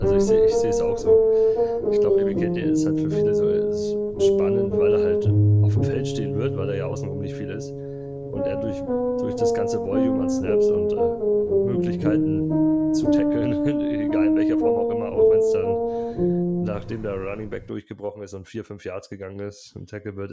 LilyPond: \new Staff \with { instrumentName = "tuba" } { \time 4/4 \tempo 4 = 115 g8 a8 ais4 a4 ais8 gis8 | g8 f8 dis4 gis2 | g4 gis4 gis,4 cis4~ | cis1 |
cis'4 b4 ais4 c'4 | gis4 ais8 gis8 g8 f8 dis4 | dis'4 d'2 dis'4 | ais4 a4 ais4 f4 | }